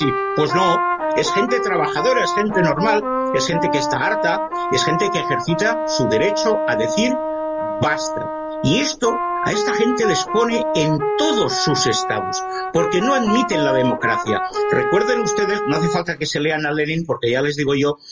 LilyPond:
\new Staff \with { instrumentName = "trombone" } { \time 4/4 \tempo 4 = 120 g'4 f'4 dis'8 f'8 g'4 | f'4 dis'8 d'8 c'4 d'4 | dis'4 f'2 dis'4~ | dis'1~ |
dis'2 f'4 gis'4 | fis'8 f'8 dis'4 gis'4 fis'4~ | fis'4. gis'8 fis'8 f'8 dis'4 | f'8 fis'8 gis'2. | }